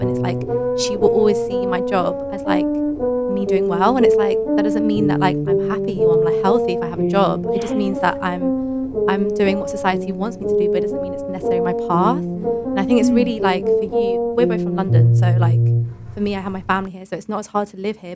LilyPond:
\new Staff \with { instrumentName = "tuba" } { \time 4/4 \tempo 4 = 121 b,4 b4 ais4 b4 | cis'4 d'4 b4 g4 | a4 d'4 d4 g4 | a4 ais4 f4 ais8 c'8 |
cis'4 c'4 gis4 cis'4 | fis4 gis4 cis'4 ais4 | f4 ais8 c'8 cis'4 g8 a8 | ais4 f4 ais,2 | }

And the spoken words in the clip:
And it's like she will always see my job as like me doing well and it's like that doesn't mean that like i'm happy or i'm like healthy if i have a job it just means that i'm i'm doing what society wants me to do but it doesn't mean it's necessarily my path mm. and i think it's mm. really like for you we're both from london so like for me i have my family here so it's not as hard to live here